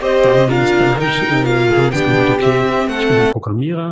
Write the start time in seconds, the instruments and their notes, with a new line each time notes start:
0.00 cello C4, viola G4, violin C5 D#5
0.47 cello D4, viola F4, violin A#4 F5
0.97 viola D#4, cello D#4, violin G5
1.42 cello A#3, viola F4, violin F5
1.68 violin G#4
1.91 cello B3, viola D4, violin G4 G5
2.39 viola C4, cello C4, violin E5
2.87 cello A3, violin A4 F#5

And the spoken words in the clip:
dann ging's, dann habe ich, äh, haben wir es gemacht, okay, ich bin halt Programmierer,